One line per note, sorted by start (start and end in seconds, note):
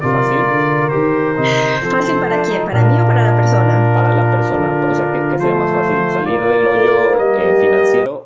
0.00 0.47 C3
0.00 0.90 F4
0.00 1.82 A#4
0.00 0.88 D5
0.47 0.92 D3
0.88 1.37 D#3
0.88 1.35 G4
0.88 2.67 C5
1.37 1.81 C3
1.37 1.81 D#4
1.81 2.71 F3
1.81 2.26 C4
1.81 2.70 A4
2.29 2.48 D4
2.48 2.70 D#4
2.70 4.50 A#2
2.70 5.38 D4
2.70 7.18 F4
2.70 5.39 A#4
4.51 5.37 D3
5.37 6.26 F3
5.37 6.28 A3
5.37 6.25 C5
6.25 6.72 A#3
6.25 8.06 A#3
6.25 7.15 D5
6.74 7.17 A3
7.17 8.06 G3
7.17 8.06 G4
7.17 8.06 D#5